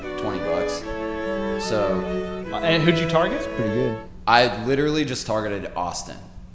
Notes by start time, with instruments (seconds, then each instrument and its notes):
0.00 cello B3, viola D4, violin F#4 D5
0.42 violin G#4
0.81 cello A3, viola E4, violin A4 C#5
1.25 cello G3
1.62 cello F#3, viola F#4, violin D#5
2.42 cello G#3, viola E4, violin B4
2.49 violin E5
2.86 cello E3
3.25 cello A3, violin C#5
3.65 violin A4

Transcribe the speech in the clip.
20 bucks. So Uh, And who'd you target? Pretty good. I literally just targeted Austin.